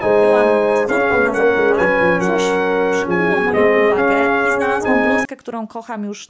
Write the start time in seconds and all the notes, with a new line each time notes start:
0.00 G#3 D#4 C5 G#5
0.87 C#4 G#4 F5
1.11 B3
1.33 A#3 A#4 F#5
1.56 G#3
1.76 F#3 B4 G#5
2.00 F3
2.19 F#3 A#4 F#5
3.06 F3 G#4 G#5
3.27 F#3
3.53 G#3 C4 D#5
3.94 C#4 F5
4.60 F#5
4.80 C4 D#4 G#5